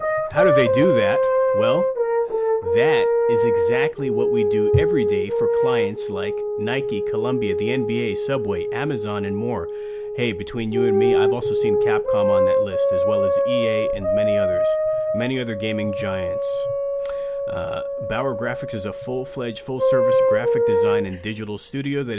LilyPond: \new Staff \with { instrumentName = "horn" } { \time 4/4 \tempo 4 = 91 dis''8 d''8 c''2 ais'8 a'8 | ais'2 gis'2 | ais'4 gis'2.~ | gis'1~ |
gis'16 g'4 gis'4 c''4 cis''8.~ | cis''4~ cis''16 dis''2 cis''8.~ | cis''1~ | cis''2 c''4 ais'4 | }